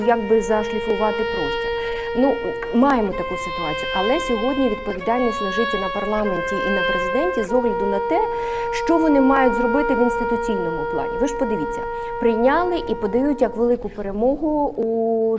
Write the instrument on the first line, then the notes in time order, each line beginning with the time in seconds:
oboe
0.00 A#4
3.11 C5
4.99 C#5
6.23 C5
7.48 A#4